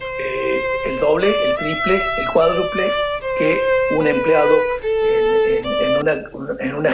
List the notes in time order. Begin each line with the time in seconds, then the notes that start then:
0.00 C5
1.20 D5
1.56 E5
2.40 D5
3.21 C5
3.99 B4
4.82 A4
5.63 D5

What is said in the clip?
eh, el doble, el triple, el cuádruple que un empleado en, una,